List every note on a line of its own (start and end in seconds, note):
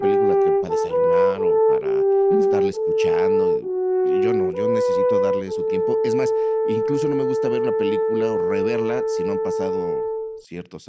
0.00 0.66 G4
0.68 0.90 A4
0.90 1.35 B4
1.36 1.81 A4
1.81 2.72 G4
2.73 3.62 A4
3.62 4.53 F#4
4.53 5.44 B4
5.47 10.45 A4